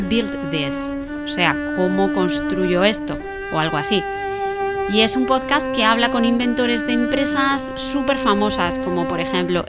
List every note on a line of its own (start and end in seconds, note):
0.00 1.07 C#4
1.07 3.19 D4
3.19 5.32 G4
5.32 6.39 C4
6.42 7.50 D4
7.51 9.62 C4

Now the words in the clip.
Built This, o sea, cómo construyo esto o algo así. Y es un podcast que habla con inventores de empresas súper famosas, como por ejemplo